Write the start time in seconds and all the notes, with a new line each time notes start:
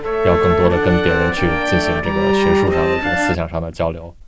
0.00 A3 A4 C#5 E5
0.71 D4 D5 F#5
1.05 C4
1.33 A#3 D4 G5
1.70 A3
2.03 G3 G4 A#5
2.67 C4 D#5 A5
3.01 D4 F5